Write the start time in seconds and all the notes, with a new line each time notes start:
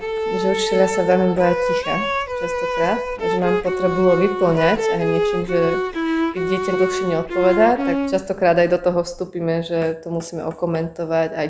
0.00 A4
1.38 B4
1.83 C#5
2.27 B4
3.18 A4
3.42 G#4
3.65 F#4
4.55 B4
4.77 A4
4.99 G#4
5.48 F#4
5.94 E4
6.35 F#4
7.29 F4
7.76 C#4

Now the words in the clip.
že učiteľia sa veľmi boja ticha častokrát, že mám potrebu ho vyplňať aj niečím, že keď dieťa dlhšie neodpovedá, tak častokrát aj do toho vstúpime, že to musíme okomentovať, aj